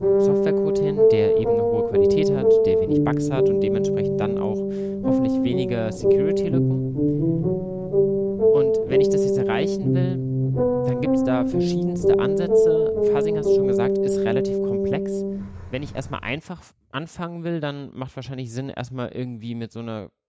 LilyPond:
\new Staff \with { instrumentName = "tuba" } { \time 4/4 \tempo 4 = 125 g2 a4 ais4 | g4 a4 d4 g4~ | g2~ g8 c'4 fis8~ | fis8 g4 c4 d8 e8 fis8~ |
fis8 g4 a4 g4.~ | g8 c4. b4 c'4 | f4 g4 a4 gis4 | g1 | }